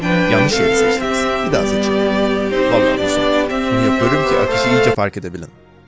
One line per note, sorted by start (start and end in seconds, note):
0.00 0.26 F3
0.00 0.50 D4
0.00 0.49 B4
0.00 0.51 G5
0.27 0.51 G3
0.49 0.72 A3
0.49 1.50 C4
0.49 0.99 A4
0.49 1.00 F5
0.72 0.97 B3
0.98 1.47 C4
0.98 3.97 G4
0.98 1.49 E5
1.52 2.51 G3
1.52 2.51 B3
1.52 2.50 D5
2.50 3.00 C4
2.50 2.98 D#4
2.50 2.96 C5
2.96 3.50 B3
2.96 3.47 D4
2.96 3.46 D5
3.48 3.98 C4
3.48 4.24 C4
3.48 4.48 E5
3.97 4.47 G4
3.97 4.95 C5
4.24 4.46 B3
4.46 4.95 A3
4.46 4.95 A4
4.46 4.95 F5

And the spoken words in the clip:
Yanlış şehri seçtiniz. Bir daha seçin. Vallahi bu son. Bunu yapıyorum ki akışı iyice fark edebilin.